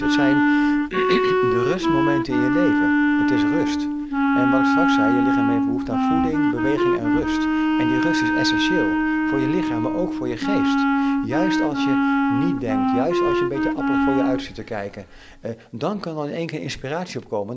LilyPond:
\new Staff \with { instrumentName = "clarinet" } { \time 4/4 \tempo 4 = 133 d'2 fis'2 | e'4 d'2.~ | d'4 cis'2.~ | cis'4 c'4 d'8 dis'8 f'8 d'8 |
dis'1~ | dis'2. cis'4~ | cis'4 dis'4 cis'2 | c'4 f'4 dis'8 cis'4. | }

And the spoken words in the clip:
Het zijn de rustmomenten in je leven. Het is rust. En wat ik straks zei, je lichaam heeft behoefte aan voeding, beweging en rust. En die rust is essentieel voor je lichaam, maar ook voor je geest. Juist als je niet denkt, juist als je een beetje appelig voor je uit zit te kijken, eh, dan kan er in één keer inspiratie opkomen.